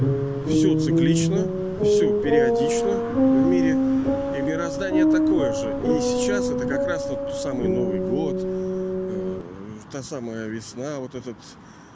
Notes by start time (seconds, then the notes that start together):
0.00 C#3
0.45 D#3
0.88 E3
1.33 F#3
1.78 G#3
2.26 A#3
3.14 C4
4.05 C#4
4.90 D#4
5.37 C#4
5.84 B3
6.70 C#4
7.61 F#3